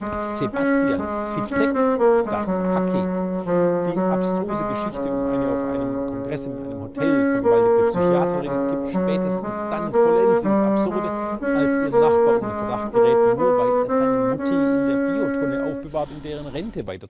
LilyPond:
\new Staff \with { instrumentName = "bassoon" } { \time 4/4 \tempo 4 = 121 gis4 cis'4 gis4 cis'8 c'8 | ais8 gis8 fis2 f4 | fis4 gis4 cis2~ | cis2 cis'4 ais4 |
f4 cis4 fis4 gis4 | ais4 g4 gis4 cis'4 | ais4 gis4 ais4 b4 | c'4 cis'2. | }